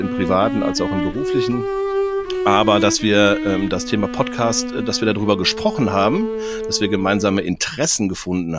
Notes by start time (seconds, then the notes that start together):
0.00 B3
0.39 C#4
0.75 D4
1.14 F#4
1.50 G4
2.24 F#4
2.60 E4
2.98 D#4
3.71 B3
5.23 A3